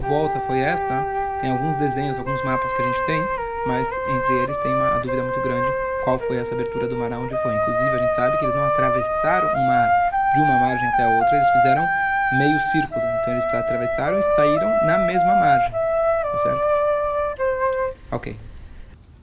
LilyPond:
\new Staff \with { instrumentName = "flute" } { \time 4/4 \tempo 4 = 107 g'1 | c''2 ais'4 c''4 | d''4 c''2 ais'4~ | ais'4 dis''2 d''4 |
dis''4 f''4 g''4 gis''8 g''8 | f''4 g''2 e''4~ | e''4 d''4 e''4 f''4 | e''4 d''2 c''4 | }